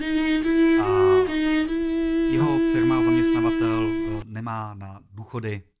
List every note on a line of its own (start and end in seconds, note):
0.00 0.42 D#4
0.43 0.83 E4
0.83 1.26 F#4
1.27 1.67 D#4
1.67 4.20 E4